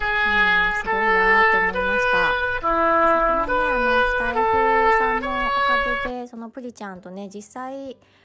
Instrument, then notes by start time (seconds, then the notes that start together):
oboe
0.00 G#4
0.86 A4
1.74 B4
2.62 E4
3.47 B4
4.34 A4
5.21 C#5